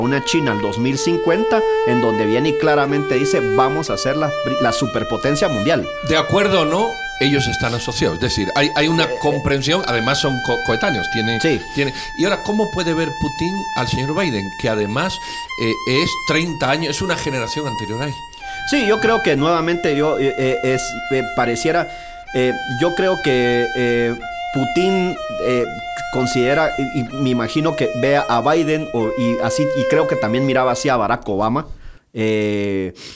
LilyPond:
\new Staff \with { instrumentName = "violin" } { \time 4/4 \tempo 4 = 62 ais'4 a'2 g'4 | d''4 dis''4 d''4 g''4 | a''2 g''2 | a''2.~ a''8 ais''8 |
c'''4 ais''2 g''4 | f''2. g''4~ | g''4 f''4 dis''8 f''4. | dis''2 c''2 | }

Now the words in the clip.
una China al 2050, en donde viene y claramente dice, vamos a ser la, superpotencia mundial. De acuerdo o no, ellos están asociados. Es decir, hay, hay una eh, eh, comprensión, además son coetáneos. Tiene, sí. tiene, y ahora, ¿cómo puede ver Putin al señor Biden, que además eh, es 30 años, es una generación anterior a él? Sí, yo creo que nuevamente yo es, pareciera, yo creo que Putin eh, considera, y, me imagino que vea a Biden y así, y creo que también miraba así a Barack Obama, eh,